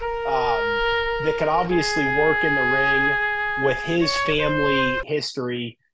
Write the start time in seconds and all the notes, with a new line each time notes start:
0.00 A#4
1.69 G#4
4.00 C#5
4.38 C5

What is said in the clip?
um, that could obviously work in the ring with his family history